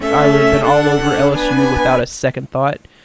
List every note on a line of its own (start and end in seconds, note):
0.00 0.65 A3
0.00 0.65 C#4
0.00 1.35 A4
0.00 0.63 E5
0.63 0.98 D4
0.63 1.99 D4
0.63 1.30 F#5
1.01 1.32 C#4
1.32 1.98 B3
1.32 2.01 B4
1.32 2.00 G#5